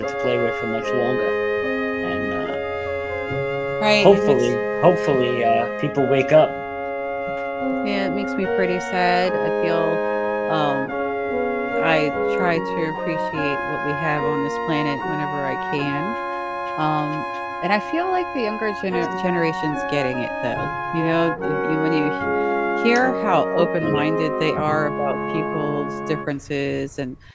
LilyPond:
<<
  \new Staff \with { instrumentName = "trumpet" } { \time 4/4 \tempo 4 = 73 f''4 dis''2 f''4~ | f''4 dis''2~ dis''16 f''8.~ | f''2~ f''16 fis''4 gis''8.~ | gis''4~ gis''16 f''2 ais''8.~ |
ais''16 gis''4 ais''2 gis''8.~ | gis''2. ais''4 | gis''2 fis''4 f''4 | dis''2 cis''2 | }
  \new Staff \with { instrumentName = "horn" } { \time 4/4 cis''4 c''4 dis''4. cis''16 c''16 | cis''4 c''2~ c''16 cis''8.~ | cis''2.~ cis''16 c''8.~ | c''4~ c''16 gis'4 cis''8 b'8 ais'8 c''16~ |
c''16 cis''2.~ cis''8.~ | cis''1~ | cis''4. b'8 ais'4 f'4 | ais'4 gis'8 fis'8 f'2 | }
  \new Staff \with { instrumentName = "trombone" } { \time 4/4 gis'1~ | gis'1~ | gis'2~ gis'16 ais'4 dis'8.~ | dis'4~ dis'16 cis'2~ cis'8 dis'16~ |
dis'16 f'2 fis'4 f'8.~ | f'2. fis'4~ | fis'8 dis'8 f'4 cis'2~ | cis'4 c'4 gis2 | }
  \new Staff \with { instrumentName = "tuba" } { \time 4/4 cis'4 gis4 c'4 cis'4 | cis4 gis2~ gis16 cis'8.~ | cis'4~ cis'16 c'4 ais4 gis8.~ | gis4~ gis16 cis'8 b8 ais8 gis8 fis8.~ |
fis16 cis'4 ais4 fis4 cis'8.~ | cis'2. ais16 fis8. | cis'4 cis4 fis4 gis4 | fis4 gis4 cis2 | }
>>